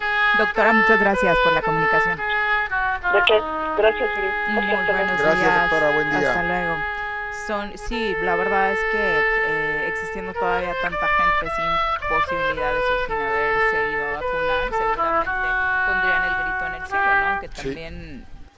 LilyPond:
\new Staff \with { instrumentName = "oboe" } { \time 4/4 \tempo 4 = 110 gis'4 a'4 b'4 a'4 | gis'4 fis'8 f'8 dis'4 gis'4~ | gis'1~ | gis'2~ gis'8 a'4.~ |
a'2. ais'8 c''8 | d''4 e''4 d''8 c''8 b'4 | a'2 b'4 a'8 e'8 | fis'2. g'4 | }